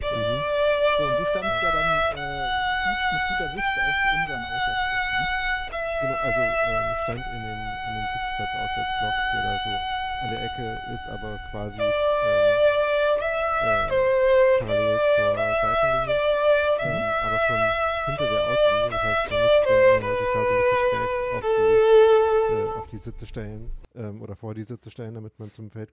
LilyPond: \new Staff \with { instrumentName = "violin" } { \time 4/4 \tempo 4 = 84 d''2 e''4 fis''4~ | fis''4 g''4 fis''2 | e''2 fis''2~ | fis''1~ |
fis''8 d''2 e''4 c''8~ | c''8 d''4 e''4 d''4 e''8~ | e''4. d''4 e''8 d''8 c''8 | b'2 a'2 | }